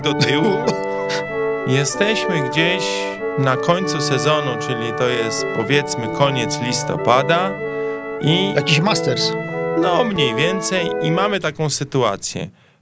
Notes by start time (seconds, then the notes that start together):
0.00 D3 D4 A4 F#5
0.61 G3 B4 E5
1.27 A3 C#4 A4
1.58 G4
1.88 B3 D4 F#4 D5
2.21 A3
2.52 G3 B4 E5
3.17 A3 C#4 A4
3.48 D5
3.78 D3 F#4
5.04 A3 C#4 E5
5.37 G3
5.68 F#3 D4 F#5
6.02 E3
6.33 D3
6.65 B4
6.79 C#5
6.95 G3 B4 E5
7.57 A3 C#4 A4
8.19 D3 D4 F#5
8.54 C#4
8.83 E3 B3 E5
9.15 A3
9.49 B3 G#4
9.80 D5
10.10 A3 E4 C#5
10.73 G#3 B3 B4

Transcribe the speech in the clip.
do tyłu. Jesteśmy gdzieś na końcu sezonu, czyli to jest powiedzmy koniec listopada i Jakiś Masters. no, mniej więcej. I mamy taką sytuację.